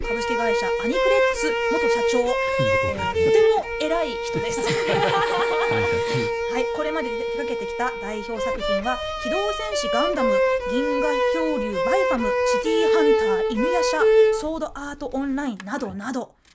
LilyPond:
\new Staff \with { instrumentName = "violin" } { \time 4/4 \tempo 4 = 133 ais'2 c''4 ais'4~ | ais'4 c''4. ais'8 a'4 | ais'1~ | ais'1~ |
ais'2~ ais'8 c''8 d''8 dis''8~ | dis''4. d''4 c''4 b'8~ | b'2 c''4 b'4 | a'2 b'4 a'4 | }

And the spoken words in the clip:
株式会社アニプレックス元社長、元えーとても偉い人です。はい、これまで手掛けてきた代表作品は「機動戦士ガンダム」「銀河漂流バイファム」「シティーハンター犬夜叉」「ソードアートオンライン」などなど。